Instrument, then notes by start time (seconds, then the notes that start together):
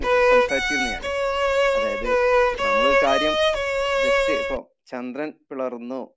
violin
0.03 B4
0.48 F#5
1.02 C#5
2.04 B4
2.58 C#5
3.06 D#5
3.54 C#5